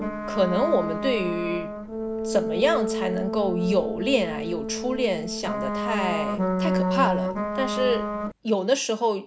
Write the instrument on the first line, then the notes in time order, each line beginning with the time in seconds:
bassoon
0.00 G#3
1.86 A3
5.42 G#3
6.37 F#3
7.34 G#3